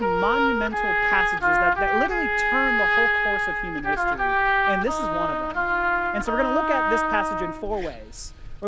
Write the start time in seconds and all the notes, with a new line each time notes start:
0.00 A#4
0.71 G#4
1.40 F4
1.75 G4
2.09 G#4
3.84 G4
3.96 F4
4.18 G4
4.85 D#4
5.54 F4
6.25 D#4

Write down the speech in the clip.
monumental passages that, that literally turn the whole course of human history, and this is one of them. And so we're going to look at this passage in four ways. We're